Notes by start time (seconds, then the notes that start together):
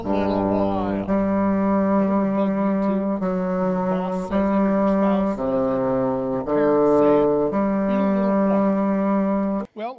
0.03 G2
1.06 G3
3.19 F#3
4.31 G3
5.36 C3
6.45 D3
7.50 G3